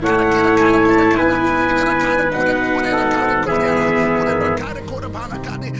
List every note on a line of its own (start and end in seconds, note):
0.00 1.16 A3
0.00 2.29 E4
0.00 1.16 C#5
0.00 0.56 F#5
0.56 0.85 G#5
0.89 1.17 A5
1.16 2.31 B3
1.16 2.89 B4
1.16 2.32 G#5
2.29 3.45 B2
2.29 3.44 D#4
2.29 3.47 F#5
2.92 3.46 A4
3.45 4.61 E3
3.45 4.64 B3
3.45 4.61 G#4
3.45 4.62 E5